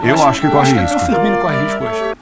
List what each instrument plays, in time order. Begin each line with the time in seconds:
0.00 bassoon C#4, clarinet E4, oboe E5, flute A5
0.39 bassoon A3, clarinet D4, flute G5
0.56 clarinet C#4
0.74 clarinet D4, bassoon D4, flute F5
1.08 bassoon A#3, clarinet F4, oboe D5
1.43 bassoon G3, clarinet A#4, flute E5
1.80 bassoon A3, clarinet A4, oboe C#5
2.00 clarinet G4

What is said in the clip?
Eu acho que eu corre acho que até o Firmino corre risco hoje.